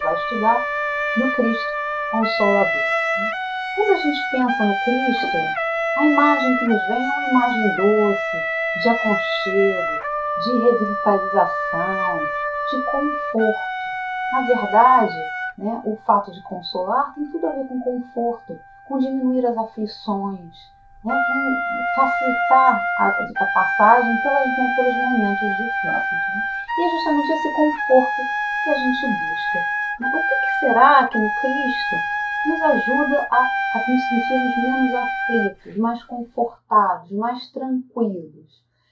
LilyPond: \new Staff \with { instrumentName = "trumpet" } { \time 4/4 \tempo 4 = 54 d''2 e''4 fis''4 | g''4 e''4 fis''4 e''4~ | e''4 d''2. | fis''2 g''2~ |
g''2. f''4~ | f''4 g''2. | ais''4 gis''2 g''4 | gis''2 g''2 | }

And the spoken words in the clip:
vai estudar, do Cristo Consolador. Quando a gente pensa no Cristo, a imagem que nos vem é uma imagem doce, de aconchego, de revitalização, de conforto. Na verdade, né, o fato de consolar tem tudo a ver com conforto, com diminuir as aflições, vão facilitar a, a passagem pelas, pelos momentos difíceis. Né? E é justamente esse conforto que a gente busca. Né? O que, que, será que no Cristo nos ajuda a, a nos sentirmos menos aflitos, mais confortados, mais tranquilos?